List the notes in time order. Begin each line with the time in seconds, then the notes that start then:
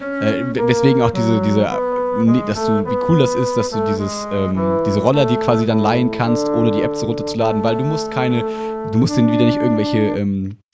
0.00 C#4
0.57 A#3
1.12 F#3
1.69 B3
2.26 G#3
2.54 A3
2.84 B3
3.71 A3
3.97 G#3
4.54 E3
5.11 A3
5.66 A2
6.22 D3
7.37 A3
9.06 D4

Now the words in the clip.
äh, weswegen auch diese, diese, dass du, wie cool das ist, dass du dieses, ähm, diese Roller dir quasi dann leihen kannst, ohne die App so runterzuladen, weil du musst keine, du musst denen wieder nicht irgendwelche ähm,